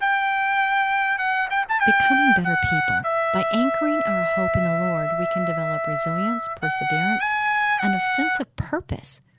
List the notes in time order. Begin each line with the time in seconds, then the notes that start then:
0.00 G5
1.18 F#5
1.50 G5
1.68 A5
1.79 G5
2.44 F#5
3.02 E5
6.61 F#5
7.20 G#5
7.79 F#5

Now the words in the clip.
Becoming better people. By anchoring our hope in the Lord, we can develop resilience, perseverance, and a sense of purpose